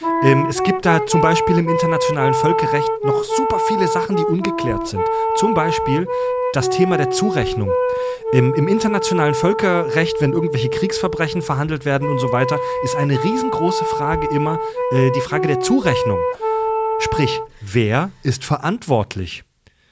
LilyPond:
\new Staff \with { instrumentName = "saxophone" } { \time 4/4 \tempo 4 = 110 e'4 fis'8 gis'8 a'4 b'4 | a'4. gis'8 a'4. gis'8 | e'4 a'2 b'4 | fis'2 b'4 a'4~ |
a'1~ | a'2 b'2 | a'2. b'4 | fis'4 b'4 a'2 | }